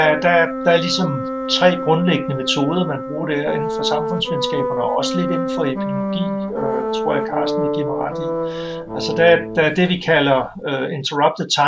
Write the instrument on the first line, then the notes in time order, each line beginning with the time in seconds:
bassoon
0.00 C4
3.45 A3
4.23 B3
4.98 C4
5.74 G3
6.54 A3
7.28 D3
8.07 E3
8.86 A2